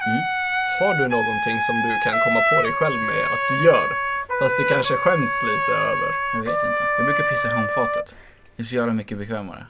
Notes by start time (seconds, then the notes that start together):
0.00 F#5
1.10 G#5
2.12 E5
2.64 C#5
4.29 B4
4.83 C#5
6.46 D5